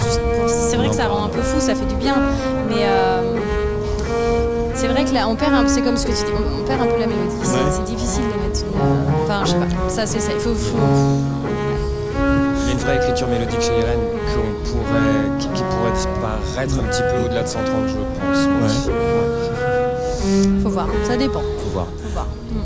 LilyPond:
\new Staff \with { instrumentName = "double bass" } { \time 4/4 \tempo 4 = 89 ais2 c'4 cis'8 c'8 | ais4 gis4 ais4 c'4 | cis'4 gis4 ais8 gis8 fis4 | gis4 cis8 dis8 f8 fis8 gis4 |
cis4 gis4 cis'4 b4 | ais4 gis4 cis'4 fis4~ | fis4 b4 c'4 cis'4 | ais4 b4 g4 gis4 | }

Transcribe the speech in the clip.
Juste pour, c'est vrai que ça rend un peu fou, ça fait du bien. Mais euh, c'est vrai que là, on perd un, c'est comme ce que tu dis, on, on perd un peu la mélodie. C'est- Ouais. C'est, difficile de mettre une. euh, Enfin, je sais pas. Ça, c'est ça. Il faut, faut- Il y a une vraie écriture mélodique chez Irène qu'on pourrait, qui, qui pourrait disparaître un petit peu au-delà de 130, je pense. Moi Ouais. aussi. Faut voir. Ça dépend. faut voir. Faut voir. Mm.